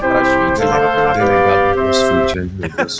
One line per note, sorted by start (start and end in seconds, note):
0.00 0.57 C3
0.00 0.57 E4
0.00 0.59 G4
0.00 0.59 C5
0.57 1.16 A3
0.57 1.16 A4
0.57 1.19 C5
0.57 1.76 F5
1.18 1.74 B3
1.18 2.34 G4
1.18 1.75 D5
1.74 2.33 C4
1.74 2.34 C5
1.74 2.34 E5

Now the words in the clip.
Crossfit Dele- e Nova Primavera. delegado no CrossFit, ai meu Deus.